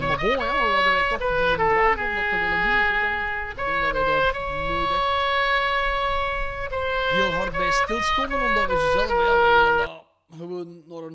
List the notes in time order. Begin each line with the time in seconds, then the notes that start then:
0.00 C#5
0.17 D#5
0.39 C#5
1.19 B4
1.58 A4
1.96 G#4
3.57 C#5
3.94 C5
4.33 C#5
6.71 C5
7.53 C#5
7.87 D#5
8.29 C#5
8.68 B4
9.08 A#4